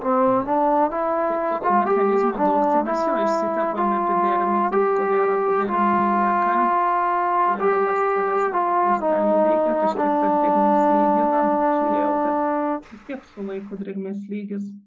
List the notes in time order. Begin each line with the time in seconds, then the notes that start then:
0.00 C4
0.45 D4
0.90 E4
1.63 F4
1.86 G4
2.37 D4
2.85 E4
3.76 F4
4.71 G4
5.67 F4
7.59 G4
8.52 F4
9.00 D#4
9.97 D4